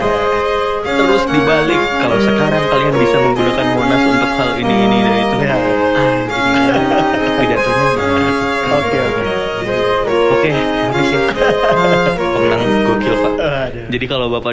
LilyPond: <<
  \new Staff \with { instrumentName = "violin" } { \time 4/4 \tempo 4 = 143 dis''2 f''4 fis''4 | f''4 dis''2 cis''4 | dis''4 f''2 dis''4~ | dis''4 c''2 f''4 |
dis''2 gis''4 f''4~ | f''2 dis''2 | cis''4 dis''4 f''4 dis''4 | f''4 cis''4 dis''4 c''4 | }
  \new Staff \with { instrumentName = "flute" } { \time 4/4 c''2 cis''8 c''8 cis''4~ | cis''2 c''4 ais'4 | gis'2. ais'4~ | ais'4 gis'2. |
g'4 gis'4 c''4 cis''4~ | cis''2. c''4 | ais'4 gis'4. ais'8 c''4~ | c''4 ais'2 gis'4 | }
  \new Staff \with { instrumentName = "clarinet" } { \time 4/4 gis'2. cis'8 dis'8 | f'8 cis'8 ais'4 gis'4 f'8 fis'8 | f'8 dis'8 cis'2 ais4~ | ais4 dis'2 cis'4 |
dis'2 gis'2~ | gis'4 ais'2 gis'4 | f'4 dis'4 f'8 g'8 gis'4~ | gis'4 f'4 dis'2 | }
  \new Staff \with { instrumentName = "double bass" } { \time 4/4 gis2 cis'4 ais4 | gis4 g4 gis4 ais4 | c'4 cis'2 g4~ | g4 gis2 cis'4~ |
cis'4 c'4 gis4 cis'4~ | cis'8 c'8 ais8 gis8 fis4 gis4 | ais4 c'4 cis'4 gis4 | f4 ais8 gis8 g4 gis4 | }
>>